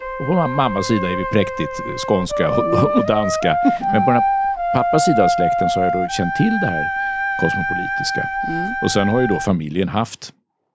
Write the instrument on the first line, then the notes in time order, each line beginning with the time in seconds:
flute
0.00 C5
2.29 D5
3.03 D#5
3.40 F5
3.80 G5
4.56 F5
6.07 G5